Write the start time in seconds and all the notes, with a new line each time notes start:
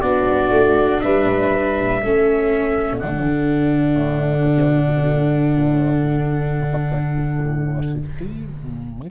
0.00 B3 D4 F#4 D5
0.50 A3
1.01 G3 B4 E5
2.01 A3 C#4 A4
2.98 D3 D4 F#5